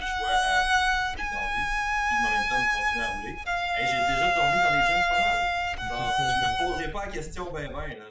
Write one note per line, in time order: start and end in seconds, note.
0.00 1.15 F#5
1.17 3.45 G#5
3.45 5.76 F5
5.77 6.92 F#5